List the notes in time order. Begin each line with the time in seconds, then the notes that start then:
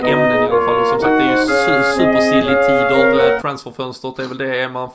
0.00 B3 D#4 F#4 D#5
0.29 G#4
0.49 A#3 F4 A#4 C#5
1.01 D#4 F#4 F#5
1.25 C5
1.47 C#4 G#4 C#5 F5
1.94 C4 D#5
2.43 C#4 C#5 F5
2.92 C4 A#4
3.17 A#3 F#5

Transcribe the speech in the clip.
ämnen i alla fall. Och som sagt det är ju su supersilly tider, eh, transferfönstret är väl det man